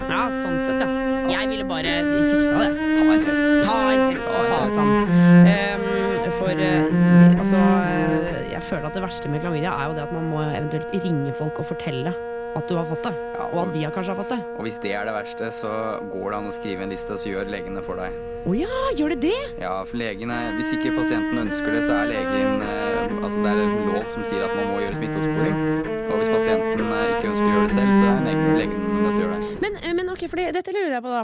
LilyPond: \new Staff \with { instrumentName = "cello" } { \time 4/4 \tempo 4 = 65 c'2 d'4 dis'8 d'8 | c'8 ais8 gis8 f8 ais4 dis8 f8 | g8 dis8 ais2.~ | ais1~ |
ais1~ | ais2 dis'4~ dis'16 d'8. | c'8 ais8 gis4 ais4 dis4 | a4 ais8 gis8 g8 dis8 gis4 | }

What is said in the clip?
Ja, sånn sett, ja. Jeg ville bare fiksa det. Ta en test. Ta en test, Ta for fasan. Um, for uh, altså eh, Jeg føler at det verste med klamydia er jo det at man må eventuelt ringe folk og fortelle at du har fått det. Ja, og og- at de har kanskje har fått det. Og hvis det er det verste, så går det an å skrive en liste, så gjør legene for deg. Å ja, gjør det det?! Ja, for legen er, Hvis ikke pasienten ønsker det, så er legen eh, Altså det er en lov som sier at man må gjøre smitteoppsporing. Og hvis pasienten eh, ikke ønsker å gjøre det selv, så er legen, nødt til å gjøre det. Men, eh, men ok, for det, dette lurer jeg på da.